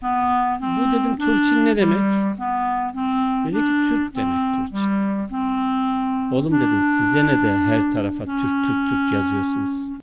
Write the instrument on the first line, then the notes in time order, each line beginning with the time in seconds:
clarinet
0.02 B3
0.59 C4
1.18 D4
1.76 G3
2.38 B3
2.93 C4
3.51 D4
4.13 C4
4.70 G3
5.30 C4
6.47 D4
8.24 C#4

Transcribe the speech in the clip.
bu dedim Turçin ne demek? Dedi ki Türk demek Turçin. Oğlum dedim size ne de her tarafa Türk Türk Türk yazıyorsunuz.